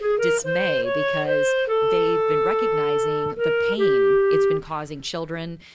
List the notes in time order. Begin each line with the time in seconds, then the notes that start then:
0.00 G#4
0.18 A#4
0.43 C5
0.84 C#5
1.25 C5
1.67 A4
3.36 A#4
3.77 G4